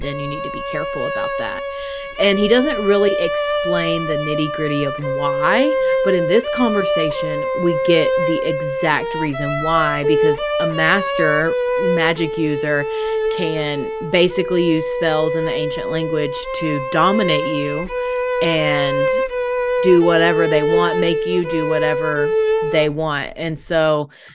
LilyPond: \new Staff \with { instrumentName = "violin" } { \time 4/4 \tempo 4 = 84 cis''2. d''4~ | d''2. c''4~ | c''4 d''4 c''2~ | c''8 ais'8 e''4 a'8 d''8 cis''4 |
b'4 a'2. | b'2. c''4~ | c''4 b'4 c''4 b'4 | a'2 b'4 a'4 | }